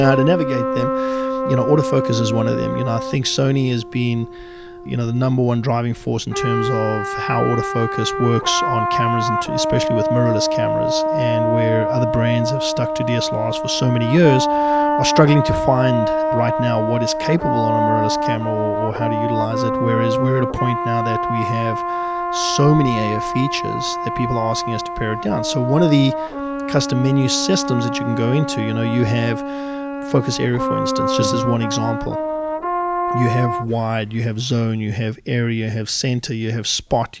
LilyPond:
\new Staff \with { instrumentName = "trombone" } { \time 4/4 \tempo 4 = 57 c'2. f'4~ | f'2 g'2 | f'4 dis'2.~ | dis'4. d'4 dis'4.~ |
dis'8 d'4 dis'8 d'8 c'4 f'8~ | f'1 | dis'4 cis'2.~ | cis'4 c'4 cis'8 dis'8 f'4 | }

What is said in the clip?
know how to navigate them you know, autofocus is one of them. You know, I think Sony has been, you know, the number one driving force in terms of how autofocus works on cameras, and to, especially with mirrorless cameras, and where other brands have stuck to DSLRs for so many years, are struggling to find right now what is capable on a mirrorless camera or, or how to utilize it. Whereas we're at a point now that we have so many AF features that people are asking us to pare it down. So one of the custom menu systems that you can go into, you know, you have focus area, for instance, just as mm-hmm. one example. You have wide, you have zone, you have area, you have center, you have spot,